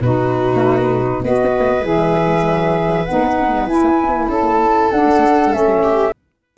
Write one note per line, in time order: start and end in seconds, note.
0.00 1.22 B2
0.00 1.24 D#4
0.00 1.24 F#4
0.00 1.23 B4
1.23 1.83 B3
1.23 1.82 F#4
1.23 4.28 B4
1.23 1.85 D#5
1.82 3.06 E3
1.82 3.05 G#4
1.82 3.05 E5
3.05 3.66 B3
3.05 3.68 D#4
3.05 3.66 F#5
3.66 4.27 E4
3.66 4.91 E4
3.66 4.29 G#5
4.28 4.89 C#4
4.28 5.81 A4
4.28 4.91 A5
4.91 5.53 D4
4.91 5.49 D4
4.91 5.52 F#5
5.49 6.12 A3
5.49 6.11 C#4
5.49 6.12 E5
5.82 6.12 G4